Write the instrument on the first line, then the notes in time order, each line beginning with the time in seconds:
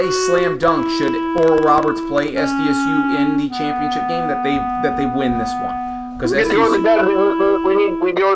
clarinet
0.00 F#4
0.59 E4
2.31 C#4
3.48 B3
6.41 E4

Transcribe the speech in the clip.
a slam dunk should Oral Roberts play SDSU in the championship game that they that they win this one. Because we, SDSU... we need we go